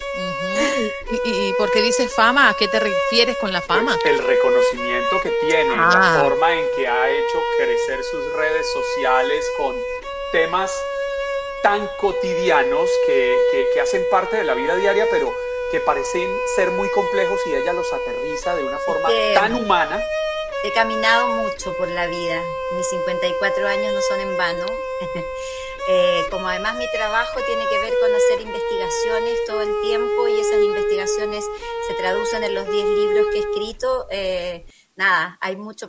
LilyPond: \new Staff \with { instrumentName = "violin" } { \time 4/4 \tempo 4 = 57 cis''4 b'4 cis''4. ais'8 | b'8 cis''8 ais'8 b'4 ais'4 b'8~ | b'4. cis''2 b'8~ | b'4. ais'4 b'4.~ |
b'4. cis''4 dis''4 cis''8~ | cis''8 c''2.~ c''8~ | c''8 cis''8 dis''4 cis''8 b'8 ais'4 | gis'2 ais'4 gis'4 | }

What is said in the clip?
¿Y, y, por qué dices fama? ¿A qué te refieres con la fama? Pues, el reconocimiento que tiene, la ah. forma en que ha hecho crecer sus redes sociales con temas tan cotidianos que, que, hacen parte de la vida diaria, pero que parecen ser muy complejos y ella los aterriza de una forma tan humana. He caminado mucho por la vida. Mis 54 años no son en vano. Eh, como además mi trabajo tiene que ver con hacer investigaciones todo el tiempo y esas investigaciones se traducen en los 10 libros que he escrito, eh, nada, hay mucho